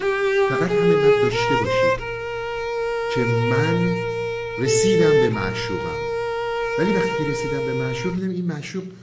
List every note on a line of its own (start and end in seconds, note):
0.00 0.66 G4
0.68 1.32 G#4
1.32 1.64 A#4
1.64 1.98 C5
1.98 4.64 A#4
4.64 5.31 A4
5.32 8.15 A#4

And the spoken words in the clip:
فقط همینقدر داشته باشید که من رسیدم به معشوقم. ولی وقتی که رسیدم به معشوق دیدم این معشوق